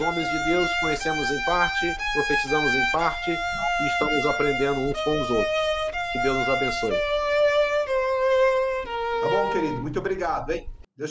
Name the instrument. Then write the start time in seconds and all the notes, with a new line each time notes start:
violin
0.00 F5
0.99 G5
1.99 G#5
2.47 G5
2.99 F5
4.94 D#5
5.92 F5
6.89 D5
7.86 C5
8.84 A#4